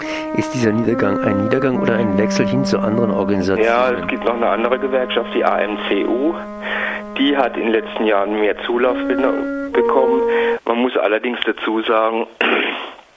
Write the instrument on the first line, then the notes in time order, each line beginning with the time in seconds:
bassoon
0.00 D#4
0.88 C4
1.72 G3
3.54 G#3
8.82 C#4
9.72 A#3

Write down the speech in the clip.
Ist dieser Niedergang ein Niedergang oder ein Wechsel hin zu anderen Organisationen? Ja, es gibt noch eine andere Gewerkschaft, die AMCU. Die hat in den letzten Jahren mehr Zulauf bekommen. Man muss allerdings dazu sagen,